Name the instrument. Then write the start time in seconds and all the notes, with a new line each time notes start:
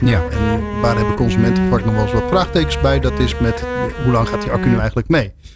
cello
0.02 B3
0.32 A#3
0.58 G#3
1.18 F#3
1.81 B3
2.42 A#3
3.04 G#3
3.30 A#3
3.60 B3
3.91 A#3
4.19 G#3
4.52 F#3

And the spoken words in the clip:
Nou, Ja. En waar hebben consumenten vaak nog wel eens wat vraagtekens bij? Dat is met hoe lang gaat die accu nu eigenlijk mee?